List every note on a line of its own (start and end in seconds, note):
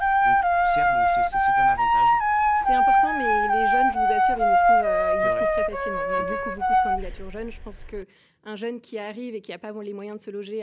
0.00 0.42 G5
0.42 1.29 F5
1.32 1.75 G5
1.77 2.20 A#5
2.20 2.63 G#5
2.64 3.05 G5
3.05 3.49 G#5
3.49 3.92 G5
3.93 4.37 F#5
4.38 4.82 F5
4.82 5.70 D#5
5.71 6.57 C#5
6.57 7.01 F#5